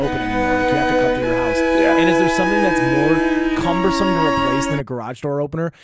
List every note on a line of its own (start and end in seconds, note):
0.00 1.22 B3
0.00 1.22 D#4
0.00 3.60 B4
0.00 1.22 F#5
1.22 4.80 E4
1.22 2.42 E4
1.22 3.62 G#5
2.42 3.62 D#4
3.60 4.80 C#4
3.60 4.80 C#5
3.60 4.80 A#5